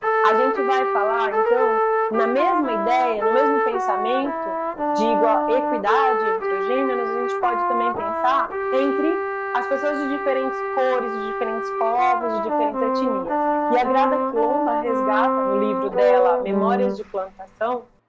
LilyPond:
\new Staff \with { instrumentName = "trombone" } { \time 4/4 \tempo 4 = 113 a'4 g'4. a'16 ais'16 a'4 | g'8 f'8 e'4 a'4 fis'4 | e'4 d'2 a'4 | g'2 f'4 e'4 |
g'1~ | g'2~ g'8 f'8 e'8 d'8 | c'4 d'4 c'4 d'4 | c'2 b4 g4 | }